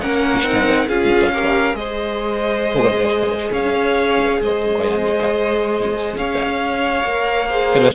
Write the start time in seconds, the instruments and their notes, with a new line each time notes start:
0.00 cello A#3, viola C#4, violin A#4 F#5
0.42 cello C4, viola D#4
0.87 cello C#4, viola F4, violin G#4 F5
1.33 viola G4, violin A#4
1.72 cello G#3, viola G#4, violin C5 D#5
3.51 cello C#4, violin C#5 F5
4.40 cello G#3, violin C5 D#5
6.15 cello C#4, violin C#5 F5
7.04 cello A#3, viola A#4
7.48 viola G#4, violin C5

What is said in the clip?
az Istenre mutatva. Fogadja Esperes úr majd gyülekezetünk ajándékát jó szívvel. Kedves